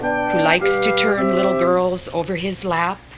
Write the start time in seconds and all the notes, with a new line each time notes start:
0.00 B3 D4 D5 G5
0.59 G3 G4 B4 F5
1.16 C4 C5 E5